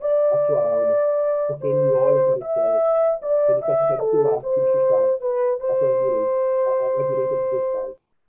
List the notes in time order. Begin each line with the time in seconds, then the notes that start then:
0.00 D5
1.60 C5
2.40 E5
3.21 D5
3.61 E5
3.99 A4
4.43 C5
5.21 B4
5.60 C5